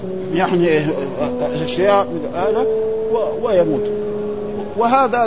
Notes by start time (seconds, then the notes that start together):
0.00 F#3
1.18 B3
2.39 A3
3.55 G#3